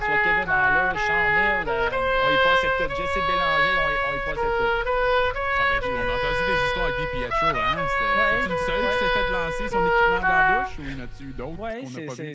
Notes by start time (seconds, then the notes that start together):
0.00 G#4
0.46 F#4
0.94 G#4
1.66 A#4
1.91 C5
2.88 C#5
4.36 A#4
4.85 B4
5.34 C#5
5.81 B4
7.29 E5
7.53 D#5
7.76 C#5
8.49 B4
9.71 A#4
10.21 F#4